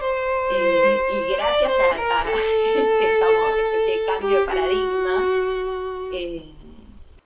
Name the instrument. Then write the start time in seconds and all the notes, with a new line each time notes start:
violin
0.00 C5
1.40 D5
1.66 C5
1.96 A#4
2.25 A4
4.21 G4
4.51 F#4